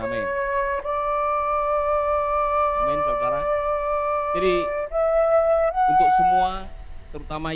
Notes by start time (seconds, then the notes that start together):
0.00 C#5
0.83 D5
4.90 E5
5.70 F#5